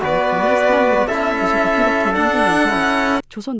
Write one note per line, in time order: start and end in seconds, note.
0.00 1.07 B3
0.00 1.07 F#4
0.00 1.07 B4
0.00 1.07 D5
1.07 2.14 C#4
1.07 2.13 E4
1.07 3.20 A4
1.07 2.14 E5
2.13 2.67 D4
2.13 2.69 D4
2.13 3.20 F#5
2.67 3.20 C#4
2.67 3.20 E4